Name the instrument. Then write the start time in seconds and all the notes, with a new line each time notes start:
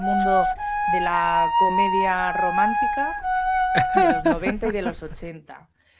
flute
0.00 F#5
0.57 G#5
1.11 A#5
2.15 G#5
3.20 F#5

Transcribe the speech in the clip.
mundo de la comedia romántica de los 90 y de los 80.